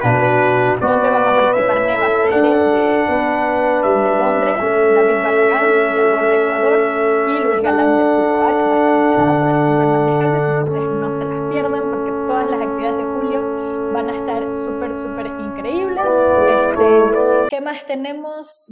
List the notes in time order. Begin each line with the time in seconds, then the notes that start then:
0.00 B2 D4 F#4 B4
0.80 B3 F#4 B4 D5
1.53 C#4 E4 E5
1.94 A4
2.30 D4 F#5
3.08 B3 B4
3.82 G3 E5
4.59 A3 C#4 A4
7.62 D4 F#5
9.17 D3
10.65 A3 C#4 E5
15.96 E4 D5
16.02 B3
16.35 G#3
16.74 A3 C#5
17.12 B3 D5